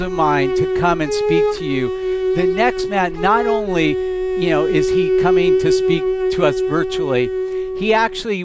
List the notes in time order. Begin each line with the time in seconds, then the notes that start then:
0.00 F#4
1.03 G#4
1.57 F#4
3.15 G#4
3.67 F#4